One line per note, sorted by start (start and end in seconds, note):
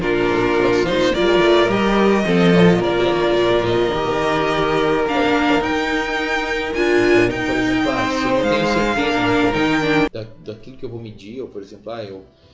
0.00 1.13 A#2
0.00 0.86 D4
0.00 1.12 F4
0.00 0.85 A#4
0.86 1.14 D#4
0.86 1.14 C5
1.13 1.39 A#3
1.13 1.68 F4
1.13 2.25 A#4
1.13 1.70 D5
1.39 1.67 A3
1.68 2.24 G3
1.68 2.24 G4
1.68 2.82 D#5
2.25 2.79 F3
2.25 2.53 C4
2.25 2.78 A4
2.53 3.93 F4
2.78 3.35 A#3
2.78 7.83 A#4
2.78 3.65 D5
3.35 3.91 A#2
3.65 5.05 D#5
3.94 5.06 D#3
3.94 5.06 G4
5.06 5.60 A#3
5.06 5.61 D4
5.06 5.62 F5
5.60 6.72 D#4
5.60 6.73 D#4
5.60 6.73 G5
6.73 7.30 D4
6.73 7.28 F4
6.73 7.29 G#5
7.28 8.96 D#4
7.28 7.84 D#4
7.28 8.42 G5
7.84 8.40 C4
7.84 8.95 C5
8.42 8.96 G#3
8.42 9.53 F5
8.95 9.52 A#3
8.95 9.53 D4
8.95 10.07 A#4
9.53 10.08 D#3
9.53 9.81 D#4
9.53 10.08 G5
9.81 10.08 D4